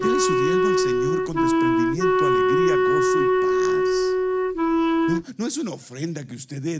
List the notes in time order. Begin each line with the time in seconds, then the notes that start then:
0.00 F#4
1.33 E4
1.96 F#4
4.54 E4